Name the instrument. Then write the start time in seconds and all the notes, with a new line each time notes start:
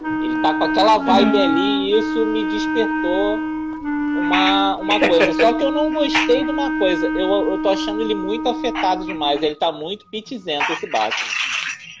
clarinet
0.00 D#4
0.95 C#4
1.88 D#4
3.80 D4
4.76 D#4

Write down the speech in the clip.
Ele tá com aquela vibe Uhum. ali e isso me despertou uma, uma coisa. Só que eu não gostei de uma coisa. Eu, eu tô achando ele muito afetado demais. Ele tá muito pitizento, esse Batman.